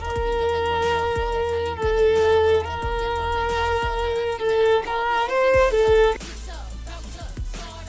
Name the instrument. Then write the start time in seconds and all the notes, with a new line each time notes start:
violin
0.00 A#4
1.76 A4
2.64 A#4
4.38 A4
4.86 A#4
5.29 C5
5.71 A4